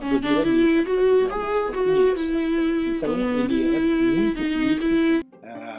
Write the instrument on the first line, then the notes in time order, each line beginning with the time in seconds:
viola
0.01 C#4
0.22 D4
0.43 E4
0.85 F#4
1.29 G#4
1.73 F#4
2.15 E4
3.05 B3
3.49 E4
4.35 D#4
4.80 E4